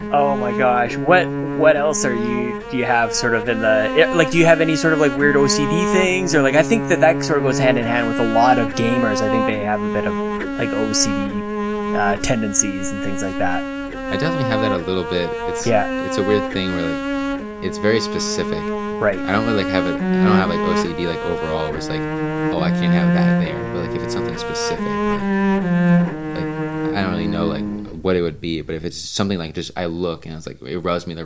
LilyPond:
\new Staff \with { instrumentName = "cello" } { \time 4/4 \tempo 4 = 69 gis4 cis4 gis4 ais4 | c'4 cis'4 gis4 cis4~ | cis4 cis'4 c'4 gis4 | cis'4 gis4 cis'2 |
c'4 ais4 c'4 cis'4 | gis2 cis'4 fis8 gis8 | ais4 dis4 f4 ais,4 | ais8 gis8 g8 f8 dis4 gis,4 | }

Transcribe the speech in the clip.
Oh my gosh, what what else are you do you have sort of in the like? Do you have any sort of like weird OCD things or like? I think that that sort of goes hand in hand with a lot of gamers. I think they have a bit of like OCD uh, tendencies and things like that. I definitely have that a little bit. It's Yeah. It's a weird thing where like, it's very specific. Right. I don't really like have it. I don't have like OCD like overall where it's like, oh, I can't have that there. But like if it's something specific, like, like I don't really know like what it would be. But if it's something like just I look and it's like it rubs me the